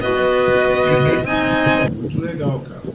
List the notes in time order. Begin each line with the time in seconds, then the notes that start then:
0.00 B3 F#4 B4 D#5
1.24 C4 D#4 D#5 G#5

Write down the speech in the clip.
mais. Uhum. Pô, muito legal, cara.